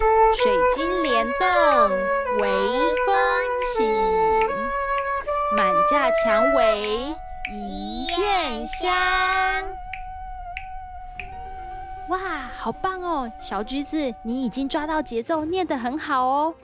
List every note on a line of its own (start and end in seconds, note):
0.00 0.36 A4
0.38 0.75 B4
0.76 1.51 C#5
1.53 1.88 D5
1.88 2.25 C#5
2.25 3.75 B4
3.75 4.47 A4
4.47 5.22 C#5
5.26 6.00 D5
6.00 6.73 E5
6.73 15.17 F#5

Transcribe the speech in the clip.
水晶帘动，微风起。满架蔷薇一院香，哇，好棒哦！小橘子，你已经抓到节奏，念得很好哦。